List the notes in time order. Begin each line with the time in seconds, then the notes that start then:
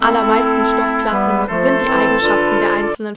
0.00 A3 C4 E4 A4
1.10 G3 B3 B4
1.47 F3 A3 A4 C5
1.84 E3 C4
2.20 D3 F4 B4
2.59 C5
2.79 D5